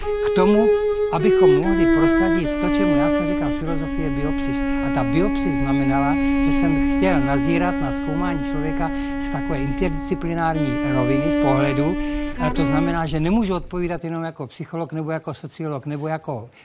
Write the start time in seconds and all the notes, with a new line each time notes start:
0.02 G#4
1.19 F#4
1.64 E4
2.42 D4
3.65 C#4
10.53 D4
12.36 B3
12.55 C#4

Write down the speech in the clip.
k tomu, abychom mohli prosadit to, čemu já jsem říkal filozofie biopsis. A ta biopsis znamenala, že jsem chtěl nazírat na zkoumání člověka z takové interdisciplinární roviny, z pohledu. E, to znamená, že nemůžu odpovídat jenom jako psycholog, nebo jako sociolog, nebo jako